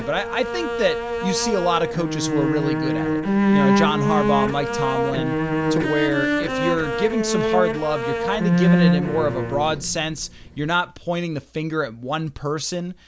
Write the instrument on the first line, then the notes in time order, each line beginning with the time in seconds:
cello
0.00 A#3
1.94 D#3
3.25 G3
3.87 G#3
4.49 A#3
5.16 D#3
5.83 D#4
6.12 D4
6.46 C4
6.79 A#3
7.11 A3
7.75 A#3
8.39 F3
9.05 A#2